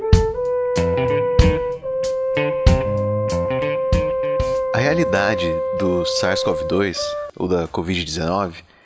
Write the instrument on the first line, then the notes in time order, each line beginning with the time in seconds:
horn
0.00 A4
0.34 B4
1.82 C5
6.94 D5